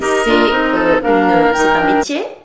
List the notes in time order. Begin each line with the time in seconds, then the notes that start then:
0.00 D#4 G4 A#4 D#5
0.27 D4 F4
0.49 C4 D#4
0.75 A4
1.01 A#3 D4 A#4 F5
1.52 D#3 D#4 G5
1.79 D4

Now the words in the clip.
c'est euh, une c'est un métier